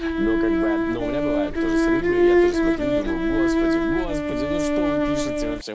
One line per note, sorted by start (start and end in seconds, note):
0.00 0.99 E4
0.99 1.50 D4
1.55 2.03 E4
2.03 2.53 F4
2.53 2.78 E4
2.78 3.03 D4
3.05 4.07 E4
4.07 5.59 D4